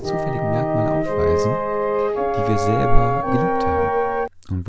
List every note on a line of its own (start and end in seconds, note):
0.00 1.08 D#3
0.00 1.07 D#4
0.00 1.04 G4
0.00 2.15 D#5
1.04 2.15 G#3
1.04 3.22 G#4
1.04 2.11 C5
2.13 3.23 C#4
2.13 4.28 C#5
2.13 3.21 F5
3.21 3.75 C4
3.21 4.28 A#4
3.21 4.28 G5
3.75 4.28 A#3